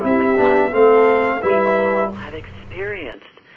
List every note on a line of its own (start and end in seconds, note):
0.00 0.38 C4
0.00 0.35 E4
0.00 0.74 E5
0.06 0.70 G4
0.36 0.74 B3
0.36 0.71 D4
0.70 1.43 A3
0.70 1.41 C4
0.70 1.39 A4
0.70 1.42 F5
1.40 2.13 G3
1.40 2.11 E4
1.40 2.10 B4
1.40 2.11 E5